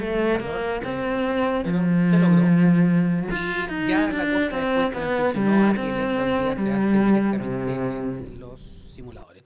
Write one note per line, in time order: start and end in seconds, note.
0.00 0.40 A3
0.40 0.81 A#3
0.84 1.64 C4
1.64 3.29 F3
3.30 3.68 F4
3.68 4.09 D#4
4.11 4.51 D4
4.51 4.92 C4
4.93 5.34 B3
5.34 5.75 G3
5.76 6.56 C4
6.56 7.38 G3
7.39 8.21 C3